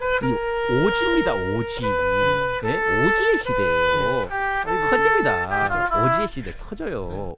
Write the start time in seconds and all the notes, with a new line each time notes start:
0.00 B4
0.21 A#4
1.82 B4
2.63 A4
3.45 B4
4.30 G4
4.65 A4
5.50 G4
5.69 F4
5.89 E4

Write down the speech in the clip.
이 오지입니다, 오지. 네. 예? 오지의 시대예요. 네. 터집니다. 터져. 오지의 시대 터져요. 네.